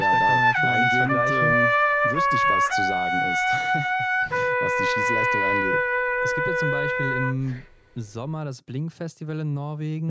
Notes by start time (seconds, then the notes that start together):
0.00 A5
0.54 F#5
1.08 D5
2.15 C#5
2.70 F#5
4.30 B4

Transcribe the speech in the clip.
Ja, da, da, kann man ja schon einiges vergleichen. Ähm, wüsste ich, was zu sagen ist, was die Schießleistung angeht. Es gibt ja zum Beispiel im Sommer das Blink-Festival in Norwegen.